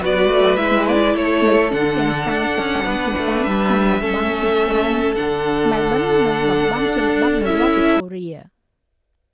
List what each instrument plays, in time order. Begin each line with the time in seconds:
0.00 cello B3, viola F#4, violin B4 D5
0.28 cello A3
0.56 cello G#3, viola E4, violin E5
0.88 violin D5
1.14 cello A3, violin A4 C#5
1.72 cello D3, viola D4, violin F#5
2.30 cello D4
2.58 cello C#4
2.84 cello B3, violin B4
3.17 cello A3
3.42 cello G3, violin E5
4.00 cello A3, viola C#4, violin A4
5.14 cello D3, viola D4, violin F#5
6.85 cello D4
7.41 cello C#4, violin E5
7.48 viola E4